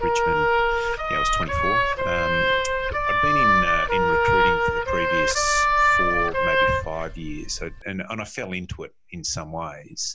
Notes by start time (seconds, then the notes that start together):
0.00 A#4
0.97 D#5
1.47 C#5
1.97 C5
2.93 D5
3.88 A#4
4.86 C5
5.34 D5
6.33 C5